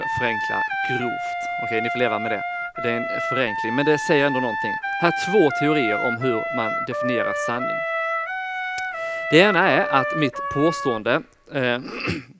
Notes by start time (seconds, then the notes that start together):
0.00 A5
0.69 G5
1.00 F5
2.75 E5
3.45 A5
4.82 G5
5.49 F5
6.20 E5
6.90 D5
7.58 E5
8.26 F#5
8.92 E5
9.63 D5
10.34 C#5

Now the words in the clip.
jag förenkla grovt, okej ni får leva med det. Det är en förenkling, men det säger ändå någonting. Här är två teorier om hur man definierar sanning. Det ena är att mitt påstående eh,